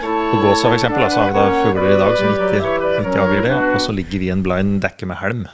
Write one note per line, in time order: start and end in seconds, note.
0.00 0.86 A3
0.00 0.87 E4
0.00 0.87 C#5
0.00 0.88 A5
0.87 1.30 D4
0.87 1.31 D4
0.87 1.09 A4
0.87 1.74 F#5
1.09 1.31 B4
1.31 1.75 A#3
1.31 1.74 C#4
1.31 1.75 C#5
1.74 2.18 B3
1.74 2.17 F#4
1.74 2.62 B4
1.74 2.59 D5
2.17 2.38 G3
2.17 3.02 G4
2.38 2.60 F#3
2.59 3.03 E3
2.59 2.79 C#5
2.59 2.80 E5
2.79 3.01 B4
2.79 3.03 D5
3.02 3.46 F#3
3.02 3.24 C#4
3.02 3.46 A#4
3.02 3.46 C#5
3.26 3.34 D4
3.34 3.45 E4
3.45 3.93 B2
3.45 3.88 D4
3.45 3.91 F#4
3.45 3.92 B4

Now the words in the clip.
på Gåsa for eksempel, da, så har vi da fugler i dag som ikke, ikke avgir det, og så ligger vi i en blind dekke med helm.